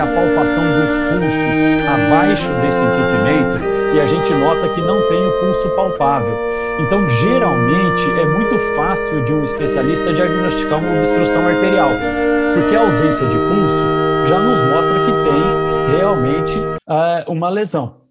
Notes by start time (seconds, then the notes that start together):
0.00 A#3 D4 A#4 F5
1.18 D#3 D#4 G5
1.81 D4
2.38 F3 C4 A4 F5
3.60 G3 G4 A#4 D#5
4.78 A3 F4 C5
5.98 A#3 A#4 D5
7.22 F3
8.39 G#3
9.58 G3 D#4 D#5
10.79 G#3 C5 F5
12.00 A#3 D4 A#4
12.59 D#5
13.18 D#3 A#3 G4